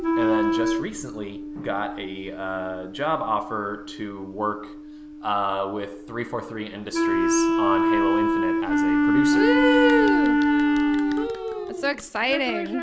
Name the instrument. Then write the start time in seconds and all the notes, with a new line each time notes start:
clarinet
0.00 E4
0.84 D4
6.92 E4
8.66 D4